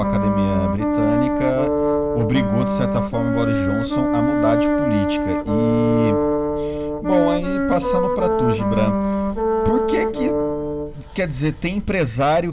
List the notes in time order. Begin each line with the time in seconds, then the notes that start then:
0.00 G3
0.77 D4
1.54 D3
2.32 G3
3.10 C#4
3.88 D4
5.45 D3
7.02 D4
7.41 C#4
7.81 B3
8.17 A3
8.57 G3
9.34 A3
10.11 D3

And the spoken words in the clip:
Academia Britânica obrigou, de certa forma, Boris Johnson a mudar de política. E. Bom, aí passando para tu, Gibran. Por que que. Quer dizer, tem empresário